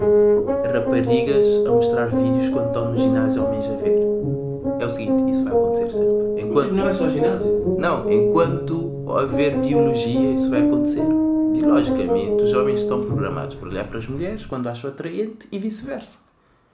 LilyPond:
\new Staff \with { instrumentName = "tuba" } { \time 4/4 \tempo 4 = 142 gis4 cis'4 c'8 ais8 gis4 | ais4 c'4 cis'4 c'4 | cis'4 gis4 cis4 cis'4 | c'4 ais4 gis2 |
cis'8 c'8 ais8 gis8 fis4 gis4 | cis2 cis'8 c'8 ais4 | c'4 d'4 dis'4. d'8 | c'8 ais8 gis2 cis4 | }